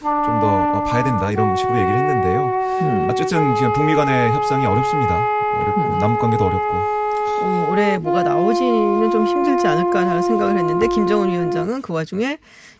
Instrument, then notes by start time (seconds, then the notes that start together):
saxophone
0.01 D4
1.32 F#4
3.32 G#4
8.00 F4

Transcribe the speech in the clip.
좀더 어, 봐야 된다 이런 식으로 얘기를 했는데요. 음. 어쨌든 지금 북미 간의 협상이 어렵습니다. 어렵고 음. 남북 관계도 어렵고. 어, 올해 뭐가 나오지는 좀 힘들지 않을까라는 생각을 했는데 김정은 위원장은 그 와중에